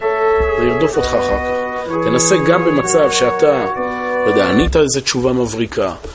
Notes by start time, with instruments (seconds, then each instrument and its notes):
0.00 tuba A3, trombone A4, horn C#5, trumpet E5
0.47 trombone G#4
0.93 tuba B3, trombone F#4, horn B4, trumpet D#5
1.85 tuba E3, trumpet C#5
1.91 trombone G#4
2.81 tuba F#3, trombone F#4, horn A#4
3.75 tuba B3, horn B4, trumpet D5